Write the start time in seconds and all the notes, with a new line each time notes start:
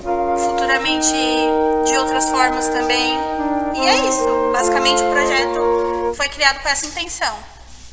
0.00 C#3 F4 A#4 F5
0.79 D#3 D#4 G5
2.97 D#4
3.36 D4
3.76 C4 C5
4.17 A#3
4.54 A3 F4 F5
5.19 D#5
5.34 A#3 A#4 C#5